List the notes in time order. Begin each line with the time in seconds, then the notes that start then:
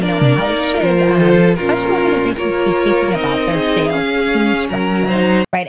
0.00 A#3 D4 A#4 D5
0.41 D#4
0.77 F3 F4 C5
1.19 A4
1.54 A#2 C#4 F4 A#4
2.34 A#3 F4 A#4 C#5
3.12 C4 D#4 D#5
3.53 G#4
3.89 C#4 F5
4.68 F#3 A#4 A#5
5.07 D#4 C5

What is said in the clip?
you know, mm-hmm. how should um, how should organizations be thinking about their sales team structure, right,